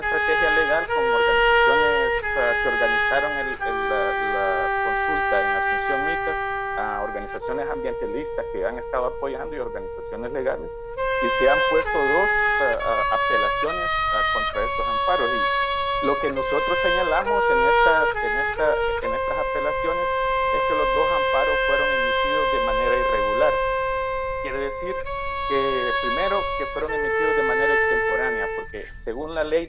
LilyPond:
\new Staff \with { instrumentName = "oboe" } { \time 4/4 \tempo 4 = 67 gis'4 ais'4. gis'4. | g'1~ | g'16 ais'2.~ ais'8.~ | ais'16 c''4 gis'4 cis''4 dis''8.~ |
dis''16 cis''2 c''4 ais'8.~ | ais'16 gis'8 ais'8 c''2~ c''8.~ | c''1 | cis''2 a'2 | }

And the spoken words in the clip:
estrategia legal con organizaciones ah, que organizaron la, consulta en Asunción Mita, organizaciones ambientalistas que han estado apoyando y organizaciones legales, y se han puesto dos apelaciones contra estos amparos. Y lo que nosotros señalamos en estas, en, esta, en estas apelaciones es que los dos amparos fueron emitidos de manera irregular. Quiere decir que primero que fueron emitidos de manera extemporánea, porque según la ley